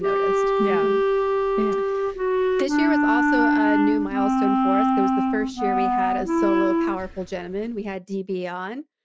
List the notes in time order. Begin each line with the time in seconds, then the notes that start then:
0.00 G4
2.15 F#4
2.66 D4
4.08 C4
5.53 B3
6.24 E4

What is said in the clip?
noticed. Yeah. Mhm. yeah. This year was also a new milestone for us. It was the first year we had a solo powerful gentleman. We had DB on,